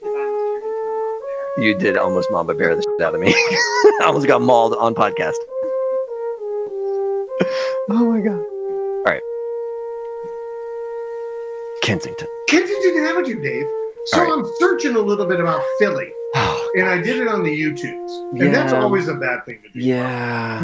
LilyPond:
\new Staff \with { instrumentName = "horn" } { \time 4/4 \tempo 4 = 99 gis'4 a'4 cis''4 c''4 | gis'4 ais'4 gis'2 | ais'4 c''4 ais'8 gis'8 g'4 | c''4 ais'8 gis'8 g'4 ais'4~ |
ais'1~ | ais'4 c''4 a'4 ais'4~ | ais'4 c''4. ais'4. | a'4 f'2. | }